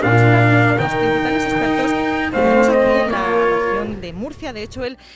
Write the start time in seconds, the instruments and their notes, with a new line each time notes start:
0.00 double bass A#2, cello D4, horn A#4, trumpet F5
0.78 double bass D#3, cello D#4, trumpet G5
1.56 double bass D#4
2.31 double bass A3, cello C4, horn C5, trumpet F5
2.71 trumpet D#5
3.06 double bass A#3, cello F4, horn A#4, trumpet C#5